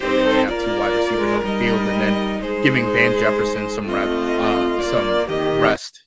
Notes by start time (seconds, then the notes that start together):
0.00 C4 D#4 G4 C5
0.24 A4
0.47 A#3 F4 A#4 D5
1.17 G#3
1.43 G3 D#4 D#5
2.41 G#3 G#4 C5
3.83 A3 C4 F4 D#5
4.77 A#3 D5
5.27 D#3 G4 D#5
5.64 C4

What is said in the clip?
where they only have two wide receivers on the field, and then giving Van Jefferson some rep, uh, some rest,